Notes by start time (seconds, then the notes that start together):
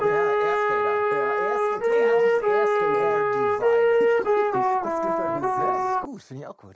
0.00 G#4
1.80 A#4
2.42 G#4
3.61 A#4
4.24 G#4
4.53 F#4
4.83 E4
5.42 F#4